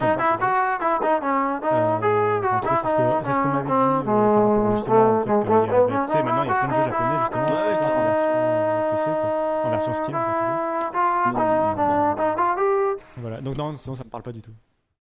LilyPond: \new Staff \with { instrumentName = "trombone" } { \time 4/4 \tempo 4 = 148 dis'8 e'8 fis'4 e'8 dis'8 cis'4 | dis'4 gis'4 fis'8 e'8 dis'4 | cis'4 c'4 gis2 | a4 gis8 a8 b8 cis'8 dis'8 e'8 |
fis'8 dis'8 e'4 dis'2~ | dis'1~ | dis'4 e'2 f'4 | dis'4 d'4 dis'8 f'8 g'4 | }